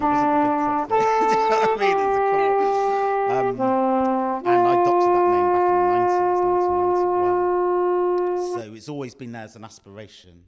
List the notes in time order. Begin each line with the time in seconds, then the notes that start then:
0.00 D4
0.89 A4
1.77 G4
3.54 C4
4.41 F4